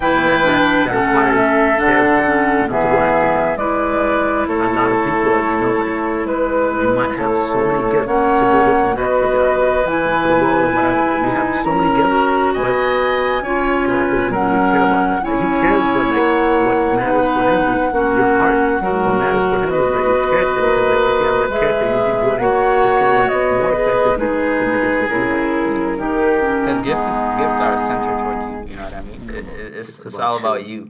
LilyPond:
<<
  \new Staff \with { instrumentName = "flute" } { \time 4/4 \tempo 4 = 67 g''4 fis''8 e''8 fis''4 e''4 | d''4 cis''2 b'4 | cis''4 fis''4 dis''4 gis''4~ | gis''4 ais''4 gis''2 |
fis''4 gis''4 fis''2~ | fis''2 dis''2 | e''4 fis''4 dis''4 b'4 | ais'2 gis'2 | }
  \new Staff \with { instrumentName = "oboe" } { \time 4/4 b'4 a'2 gis'4 | b'4 a'2 b'4 | a'4 cis''4 b'2~ | b'4 ais'4 dis''4 cis''8 b'8 |
ais'4 cis''2 b'4 | fis'4 ais'4 b'2~ | b'4 cis''4. b'8 gis'4~ | gis'4 g'4 dis'2 | }
  \new Staff \with { instrumentName = "clarinet" } { \time 4/4 e'8 d'8 cis'4 d'8 cis'8 b4 | e'1~ | e'4 cis'4 fis'4 e'4~ | e'4. fis'4. f'4 |
cis'4 e'2 dis'4 | cis'4 fis'2. | gis'4 fis'4. gis'8 dis'4 | e'4 dis'8 cis'8 b2 | }
  \new Staff \with { instrumentName = "bassoon" } { \time 4/4 e4 a4 d4 e4 | gis4 a2 gis4 | a4 ais4 b4 e4 | e'8 dis'8 cis'4 b4 cis'4 |
fis4 cis'4 ais4 b4 | ais4 fis4 b4 ais4 | gis4 ais4 b4 gis4 | cis4 dis4 gis2 | }
>>